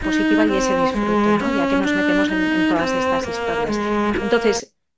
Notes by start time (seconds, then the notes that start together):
0.02 D#4
0.48 C4
0.94 G#3
1.40 C#4
1.84 D4
2.28 D#4
2.79 C4
3.23 A#3
3.67 G#3
4.16 A#3